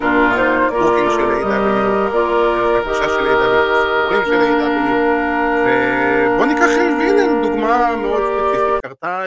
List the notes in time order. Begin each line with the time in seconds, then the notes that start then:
0.00 A#2 D4 F4 A#4
0.35 D#4 C5
0.69 A#3 F4 A#4 D5
1.04 A3
1.39 G3 G4 D#5
2.11 A#3 F4 D5
2.83 D#3 G4 D#5
4.24 A#3 D4 F5
8.10 G4 D5